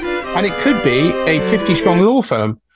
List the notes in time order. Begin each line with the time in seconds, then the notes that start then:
0.00 D4 F4 B4 F5
0.21 C4 G4 C5 D#5
0.46 B3 G#4 D5 F5
0.70 G4
0.92 C4 D#5
1.13 C5
1.33 F#3 A4 D5
1.57 G#3 E4 B4
1.79 A3 A4 C5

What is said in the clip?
And it could be a 50 strong law firm